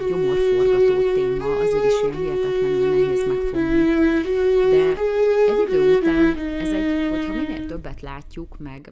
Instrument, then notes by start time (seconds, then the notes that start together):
viola
0.00 F#4
1.40 G#4
2.13 F#4
3.54 E4
4.24 F#4
4.96 G#4
5.67 F#4
6.01 E4
6.35 D#4